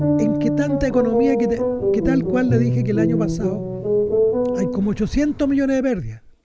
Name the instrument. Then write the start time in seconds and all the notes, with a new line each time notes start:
tuba
0.00 D4
0.67 C#4
0.93 B3
1.11 A#3
1.57 B3
1.80 G3
2.00 E3
2.24 F#3
2.48 B2
2.93 E3
3.40 F#3
3.83 G#3
4.10 A3
4.32 B3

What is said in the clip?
en que tanta economía que, que tal cual le dije que el año pasado hay como 800 millones de pérdidas.